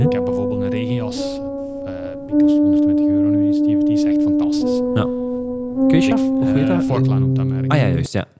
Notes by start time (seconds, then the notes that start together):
0.00 B3
1.15 C#4
2.29 D4
4.60 B3
5.75 C4
6.88 C3